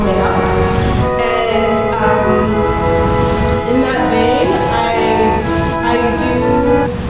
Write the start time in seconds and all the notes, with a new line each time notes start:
0.00 F#3 F#4 A#4 C#5
0.97 B3 B4 D#5
1.45 G#3 G#4 E5
1.98 B3 A4 D#5
2.21 F#4
2.46 E3 G#4 E5
3.93 B3 D#4 F#5
4.42 E4 G#5
4.91 D#4 F#4 A5
5.40 E4 G#5
6.14 D#4
6.36 C#4 A4 A5
6.63 D4 B4 G#5